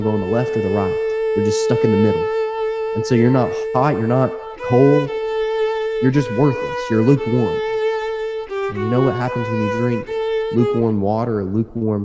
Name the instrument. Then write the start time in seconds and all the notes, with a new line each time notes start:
violin
0.00 A4
4.58 B4
5.07 A4
6.13 B4
7.16 A4
8.49 G4
8.75 F#4
9.25 B4
10.06 A4
10.57 G#4